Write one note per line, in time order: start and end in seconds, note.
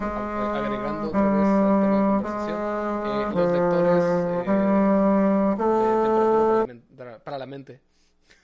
0.00 1.08 G#3
1.12 2.22 G3
2.22 3.33 G#3
3.33 4.44 F3
4.45 5.57 G3
5.57 6.65 A3